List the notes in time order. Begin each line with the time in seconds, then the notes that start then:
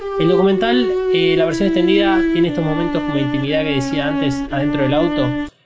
0.00 G4
0.50 F#4
1.48 E4
2.47 D4
3.47 C#4
4.50 D4